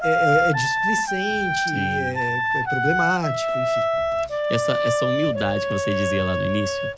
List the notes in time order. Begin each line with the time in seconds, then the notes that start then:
0.00 F5
0.53 A5
1.06 G5
2.14 A5
2.65 F#5
3.20 E5
4.28 D5
5.34 C#5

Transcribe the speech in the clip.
é- é displicente, Sim. é, é problemático, enfim. E essa, essa humildade que você dizia lá no início,